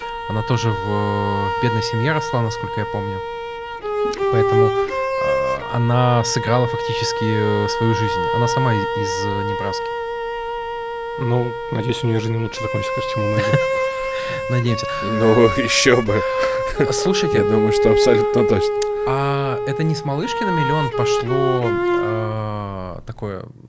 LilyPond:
\new Staff \with { instrumentName = "violin" } { \time 4/4 \tempo 4 = 86 ais'1~ | ais'4. gis'8 g'4 c''4 | ais'1~ | ais'1~ |
ais'2 c''2~ | c''4 cis''2 c''4 | gis'1~ | gis'4 ais'4 gis'8 fis'8 f'4 | }